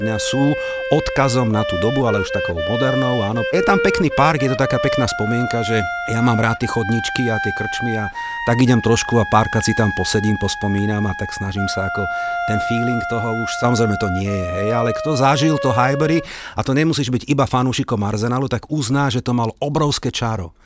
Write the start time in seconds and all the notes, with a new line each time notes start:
0.00 C5
1.52 D5
2.05 A#4
2.27 C5
2.55 D5
3.33 C5
3.53 A#4
4.08 C5
4.36 D5
4.45 D#5
4.59 D5
5.07 F5
6.60 G5
8.13 A#5
8.65 G#5
11.55 F5
14.24 D#5
15.25 C#5